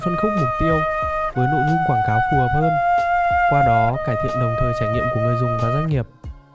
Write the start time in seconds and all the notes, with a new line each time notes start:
0.00 D#5
1.34 F#5
2.61 F5
3.92 D#5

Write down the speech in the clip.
phân khúc mục tiêu với nội dung quảng cáo phù hợp hơn, qua đó cải thiện đồng thời trải nghiệm của người dùng và doanh nghiệp.